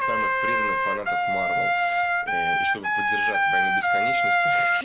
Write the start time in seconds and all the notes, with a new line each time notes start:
0.00 C5
1.05 F5
2.26 G5
2.82 G#5
3.32 G5
3.82 F5